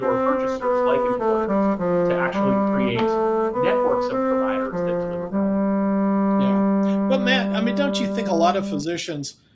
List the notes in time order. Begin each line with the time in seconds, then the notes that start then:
0.00 C4
0.60 B3
1.18 A3
1.47 G3
1.78 F3
2.32 G3
2.94 A3
3.52 B3
4.10 C4
4.71 F3
5.30 G3